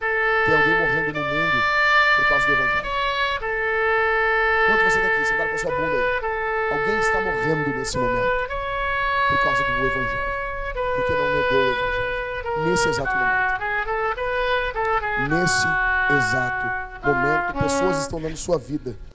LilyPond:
\new Staff \with { instrumentName = "oboe" } { \time 4/4 \tempo 4 = 106 a'2 d''2~ | d''4 cis''4 a'2~ | a'2 b'4 a'4~ | a'2 b'4 cis''4~ |
cis''2. b'4~ | b'2 ais'4 fis'4 | gis'8 a'8 b'4 a'8 gis'8 fis'4~ | fis'2 f'4 cis'4 | }